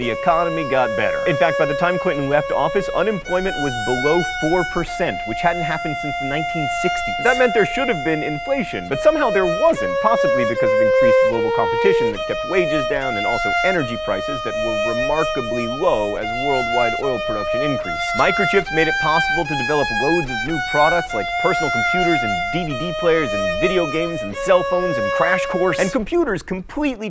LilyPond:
\new Staff \with { instrumentName = "violin" } { \time 4/4 \tempo 4 = 74 cis''1 | fis''2 f''2~ | f''2. dis''4 | cis''4 c''4 ais'4 dis''4 |
f''4 dis''2. | f''4 dis''4 f''4 g''4 | gis''4 g''16 fis''8. f''2 | dis''2 cis''2 | }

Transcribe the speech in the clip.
the economy got better. In fact, by the time Clinton left office, unemployment was below 4%, which hadn't happened since the 1960s. That meant there should have been inflation, but somehow there wasn't, possibly because of increased global competition that kept wages down and also energy prices that were remarkable remarkably low as worldwide oil production increased. Microchips made it possible to develop loads of new products like personal computers and DVD players and video games and cell phones and crash course. And computers completely